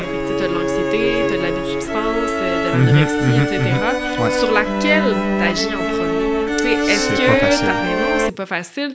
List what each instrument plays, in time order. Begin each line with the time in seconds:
0.00 cello C#3, viola E4, violin G#4 C#5
1.86 cello C#4, violin A4 E5
2.77 cello D4, viola D4, violin F#5
3.70 cello B3, violin B4
4.63 cello G3, violin E5
5.55 cello A3, viola C#4, violin A4
6.47 viola D4, cello D4, violin F#5
6.93 cello C4
7.40 cello A#3, violin A#4 G5
7.84 cello A3, violin C5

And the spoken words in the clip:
Euh, fait que tu as de l'anxiété, tu as de l'abus de substances, euh, de Mhm, l'anorexie, mhm, etc. mhm. Ouais. Sur laquelle tu agis en premier? Tu sais, Est-ce que. pas Ben non, c'est pas facile.